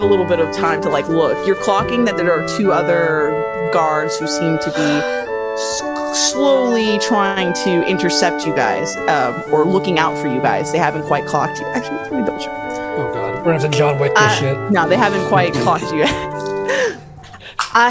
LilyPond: <<
  \new Staff \with { instrumentName = "trumpet" } { \time 4/4 \tempo 4 = 114 b'4. c''8 d''2 | e''4 fis''4 e''2 | fis''4 g''4 a''2 | b''8. a''4~ a''16 g''4 fis''4 |
e''2 fis''2~ | fis''4 a''4. g''8 fis''4~ | fis''4 e''8 fis''16 g''16 e''2 | d''2 c''4 b'4 | }
  \new Staff \with { instrumentName = "horn" } { \time 4/4 g'2 a'4 b'4~ | b'8 cis''8 d''4 cis''2 | d''2 cis''4 d''4~ | d''4 cis''4 b'4 a'4 |
b'4 a'2.~ | a'1 | b'4. g'8 a'4. g'8 | fis'4. g'8 a'8 fis'8 g'4 | }
  \new Staff \with { instrumentName = "trombone" } { \time 4/4 d'2. g'4~ | g'4 a'2.~ | a'4 b'4 e'4 fis'4 | g'8 fis'8 e'4 d'2~ |
d'4 cis'4 d'2~ | d'2 e'4 d'4~ | d'2~ d'8 b8 cis'4 | a2 d'2 | }
  \new Staff \with { instrumentName = "tuba" } { \time 4/4 g,4 g4 fis4 g8 f8 | e4 d4 a2 | d'8 cis'8 b4 a4 d'4 | g4 a4 b8 cis'8 d'4 |
g4 a4 d2~ | d4 fis4 cis'4 d'8 cis'8 | b8 a8 g8 e8 a4 a,4 | d4. e8 fis8 d8 g4 | }
>>